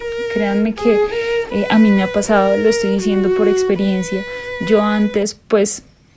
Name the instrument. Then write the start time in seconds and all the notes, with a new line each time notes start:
viola
0.00 A#4
0.77 G#4
1.11 A#4
1.50 B4
2.27 A#4
2.98 F#4
3.74 B4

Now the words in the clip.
Créanme que eh, a mí me ha pasado, lo estoy diciendo por experiencia. Yo antes, pues,